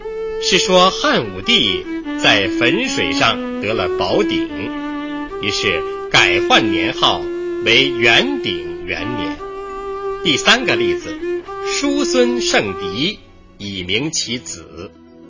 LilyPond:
\new Staff \with { instrumentName = "viola" } { \time 4/4 \tempo 4 = 147 a'2. fis'8 g'8 | fis'8 e'8 d'4 e'4 cis'4 | b4 fis'4 e'4 d'4~ | d'4 g'2 f'4 |
e'4 f'2.~ | f'2 d'4 g'4~ | g'2 f'4 dis'8 f'8 | g'4 f'2 g'4 | }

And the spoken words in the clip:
是说汉武帝在汾水上得了宝鼎，于是改换年号为元鼎元年。第三个例子，叔孙胜狄，以明其子。